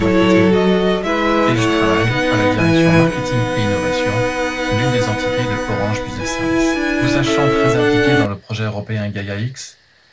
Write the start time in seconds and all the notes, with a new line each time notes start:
0.00 F#3 E4 A4 C#5
0.50 F#4 D#5
1.03 G#3 E4 B4 E5
1.54 A3 C#5 F#5
2.08 B3 D#4 B4
2.57 E3 E4 G#5
3.07 D#4 F#5
3.13 B3
6.18 E4 G#5
6.75 D4
7.24 C#4 A4 E5
7.75 D4 F#5
8.02 C#4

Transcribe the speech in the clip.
marketing. Et je travaille à la direction marketing et innovation d'une des entités de Orange Business Service. Vous sachant très impliqué dans le projet européen Gaia X,